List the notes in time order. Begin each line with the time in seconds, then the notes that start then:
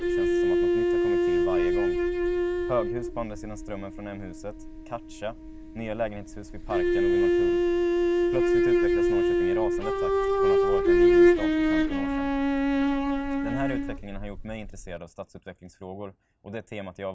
0.00 F4
3.08 D#4
6.70 F4
9.82 G4
10.85 F4
11.37 D#4
11.89 C#4